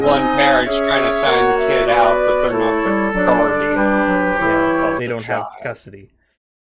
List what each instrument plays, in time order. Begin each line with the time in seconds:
0.00 bassoon C4, clarinet D#4, oboe D#5, flute G#5
0.64 bassoon C#4, clarinet G#4, oboe C#5, flute E5
1.24 bassoon A#3, clarinet F#4, flute F#5
1.58 flute E5
1.86 bassoon B3, oboe B4, flute D5
2.48 bassoon A3, clarinet E4, oboe A4, flute C#5
2.84 bassoon G3
3.13 bassoon F#3, clarinet D4, flute D5
3.43 bassoon D3
3.75 bassoon G3, oboe G4, flute B4
4.07 bassoon F#3
4.37 bassoon E3, clarinet E4, flute C#5